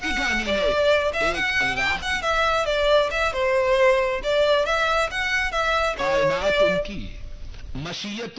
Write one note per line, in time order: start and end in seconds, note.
0.00 0.44 F#5
0.46 1.12 D5
1.13 1.34 E5
1.34 1.75 F#5
1.75 1.97 G5
2.02 2.22 F#5
2.22 2.66 E5
2.66 3.10 D5
3.11 3.32 E5
3.32 4.21 C5
4.23 4.65 D5
4.65 5.09 E5
5.11 5.51 F#5
5.51 5.95 E5
5.97 6.41 C#5
6.41 6.85 D5